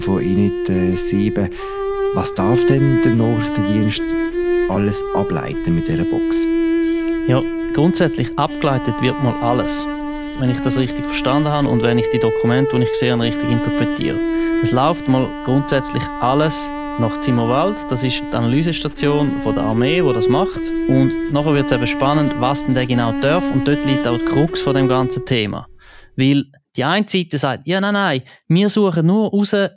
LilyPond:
\new Staff \with { instrumentName = "viola" } { \time 4/4 \tempo 4 = 76 f'2 g'4 f'8 e'8 | d'4 e'8 f'8 g'4 e'4~ | e'2~ e'8. d'4~ d'16~ | d'4~ d'16 cis'8 d'4 a'4~ a'16~ |
a'8. d'4 e'4 d'4~ d'16~ | d'1 | cis'4 fis'4 e'4 d'4~ | d'4 cis'4 d'8 e'8 fis'4 | }